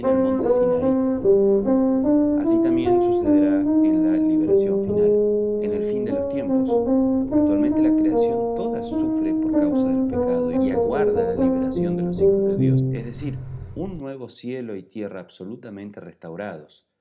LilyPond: \new Staff \with { instrumentName = "tuba" } { \time 4/4 \tempo 4 = 148 c'4 b4 c'4 g4 | c'4 d'4 e'4 f'4 | d'4 dis'2 g4 | gis2. cis'4 |
c'8 ais8 c'4 d'4 dis'4 | ais2 dis'4. d'8 | c'4 b4 c'8 ais8 gis8 ais8 | c'4 f4 g4 c4 | }